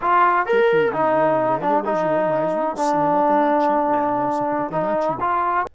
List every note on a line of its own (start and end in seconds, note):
0.01 0.46 F4
0.46 0.92 A#4
0.92 1.61 D#4
1.61 1.84 D4
1.85 2.76 D#4
2.76 4.71 D4
4.71 5.18 D#4
5.20 5.66 F4